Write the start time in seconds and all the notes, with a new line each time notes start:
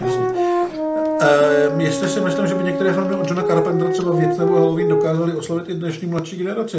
0.01 F#4
0.34 F4
0.68 D#4
1.35 C#4
3.37 G#4
3.69 F#4
4.07 F4
4.38 G4
4.75 G#4